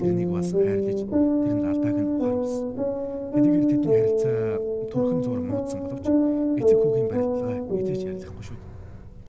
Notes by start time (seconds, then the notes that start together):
0.00 F3
0.52 G3
1.11 D4
2.19 B3
2.76 C#4
3.32 D4
3.85 A3
4.94 B3
5.48 C#4
6.05 D4
6.60 A3
7.13 B3
7.69 F#3